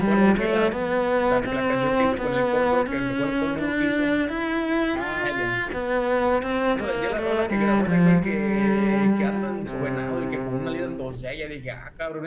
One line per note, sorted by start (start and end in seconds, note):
0.00 0.36 G3
0.37 0.71 A3
0.71 1.43 B3
1.45 2.16 C4
2.17 2.86 B3
2.86 3.57 C#4
3.58 4.29 D4
4.29 4.98 E4
4.98 5.69 F4
5.72 6.42 B3
6.42 6.78 C4
6.79 7.15 A#3
7.17 7.49 A3
7.49 7.85 G3
7.86 8.22 F3
8.22 9.65 G3
9.65 11.08 C3